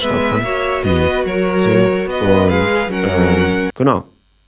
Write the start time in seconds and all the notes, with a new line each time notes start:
0.00 G#3 B3 B4 E5
0.40 A#3 F#4 C#5
0.83 B3 B4 D#5
1.24 F#3 A#4 C#5
2.05 B3 B4 D#5
2.49 G#3 G#4 F5
2.87 F#3 C#4 A#4 F#5